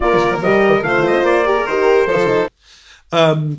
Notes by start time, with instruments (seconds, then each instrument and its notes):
0.00 bassoon A#3, horn F4, violin A#4, trumpet D5
0.42 bassoon G3, horn G4, trumpet D#5
0.81 bassoon A3, horn F4, violin C5, trumpet F5
1.06 trumpet D#5
1.22 bassoon A#3, trumpet D5
1.45 horn G4, violin A#4
1.55 horn G#4
1.66 bassoon D#3, horn G4, trumpet C5
2.06 bassoon F3, horn F4, violin A4
2.26 horn D#4